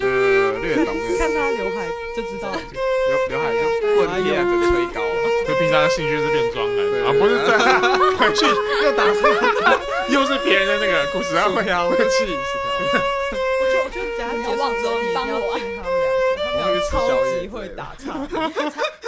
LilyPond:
\new Staff \with { instrumentName = "violin" } { \time 4/4 \tempo 4 = 110 g'4 ais'2.~ | ais'4 c''4 ais'4 gis'8 fis'8 | f'4 ais'4 c''4 ais'4 | gis'2 fis'4 gis'4~ |
gis'2 cis''2~ | cis''4. c''4 cis''4.~ | cis''8 c''4 ais'2~ ais'8~ | ais'4 c''4 d''4 c''4 | }